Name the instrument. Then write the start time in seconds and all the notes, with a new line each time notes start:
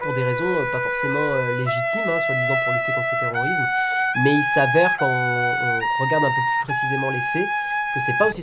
trumpet
0.00 B4
1.66 E5
3.34 F#5
4.14 G#5
4.98 F#5
5.80 A#5
6.68 G#5